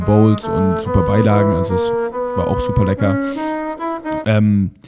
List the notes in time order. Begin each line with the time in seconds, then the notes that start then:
0.00 G#3
0.41 A3
0.84 B3
1.26 E3
1.68 A#3
2.11 B3
2.96 C#4
3.35 D#4
3.78 E4
4.04 D#4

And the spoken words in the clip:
Bowls und super Beilagen. Also es war auch super lecker. Ähm,